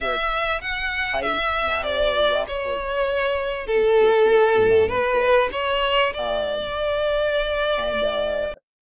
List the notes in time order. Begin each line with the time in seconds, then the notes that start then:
0.01 E5
0.61 F#5
1.21 E5
1.83 D5
2.47 C#5
3.67 A4
4.88 B4
5.52 C#5
6.13 D5